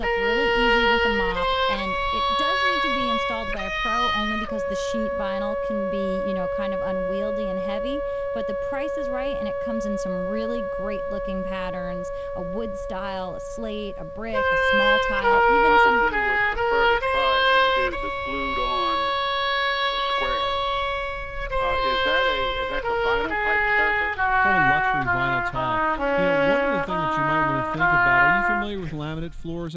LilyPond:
\new Staff \with { instrumentName = "oboe" } { \time 4/4 \tempo 4 = 67 ais'4. c''8 cis''2 | dis''4 cis''2.~ | cis''1~ | cis''1 |
c''4 ais'4 gis'8 ais'8 c''4 | cis''1 | c''4. ais'8 gis'4 fis'4 | f'8 dis'8 cis'4 dis'4 f'4 | }